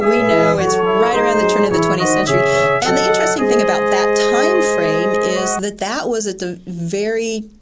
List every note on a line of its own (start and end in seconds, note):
0.00 0.29 G#3
0.00 0.57 G#4
0.00 0.59 B4
0.00 0.56 E5
0.29 0.57 E3
0.57 1.13 F#3
0.57 0.85 F#4
0.57 1.15 A4
0.57 1.13 C#5
0.85 1.13 E4
1.13 1.39 G#3
1.13 1.70 D#4
1.13 1.99 G#4
1.13 1.69 C5
1.39 1.67 F#3
1.70 1.99 E3
1.70 1.98 E4
1.70 1.98 C#5
1.98 2.27 D#3
1.98 2.26 F#4
1.98 2.25 C5
1.98 2.26 D#5
2.25 2.83 C#3
2.25 2.82 G#4
2.25 2.81 C#5
2.25 2.81 E5
2.81 3.39 F#3
2.81 3.37 A4
2.81 3.37 D#5
2.81 3.37 F#5
3.37 5.59 G#3
3.37 5.34 G#4
3.37 5.59 C5
3.37 5.59 D#5
5.35 5.59 F#4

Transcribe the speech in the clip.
We okay. know it's right around the turn of the 20th century. And the interesting thing about that time frame is that that was at the very